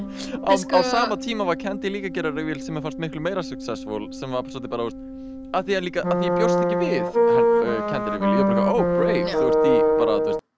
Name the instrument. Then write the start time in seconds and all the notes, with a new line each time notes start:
bassoon
0.00 C4
6.02 F3
7.13 A#3
7.64 G#3
8.19 G3
8.76 F3
9.31 D#3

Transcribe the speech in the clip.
á, Sko- á sama tíma var Candy líka að gera reveal sem er fannst miklu meira successful sem var svolítið bara, að því að líka að því ég bjóst ekki við hann, uh, Candy reveal, ég var bara, oh brave Já. þú ert í bara, veist,